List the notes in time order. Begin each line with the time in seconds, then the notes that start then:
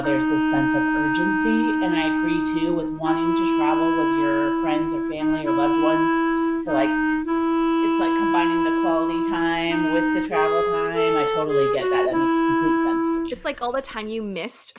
0.00 D#4
3.02 E4
5.15 D#4
5.43 E4
6.64 D#4
7.24 E4
9.66 D#4
10.29 G#4
10.93 A4
11.46 G#4
11.79 F#4
12.09 E4